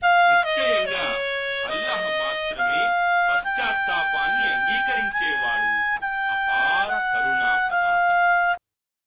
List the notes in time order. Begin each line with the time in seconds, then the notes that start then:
0.02 F5
0.44 D#5
0.86 C#5
1.69 D#5
2.57 F5
3.43 G5
5.12 G#5
6.00 G5
6.87 F#5
7.70 F5